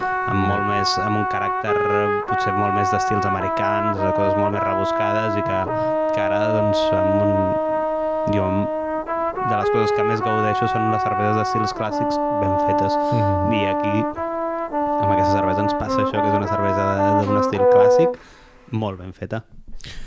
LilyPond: \new Staff \with { instrumentName = "trombone" } { \time 4/4 \tempo 4 = 106 fis'2. gis'4 | fis'2 e'4 dis'4 | e'2 dis'2~ | dis'1 |
e'8 fis'8 gis'4 fis'2~ | fis'8. e'16 d'2.~ | d'4 e'4 d'2 | c'8 d'8 e'4 d'8 c'8 b4 | }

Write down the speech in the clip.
amb molt més, amb un caràcter potser molt més d'estils americans, coses molt més rebuscades i que, que ara, doncs, amb un... jo de les coses que més gaudeixo són les cerveses d'estils clàssics ben fetes. Mm -hmm. I aquí, amb aquesta cervesa ens passa això, que és una cervesa d'un estil clàssic molt ben feta.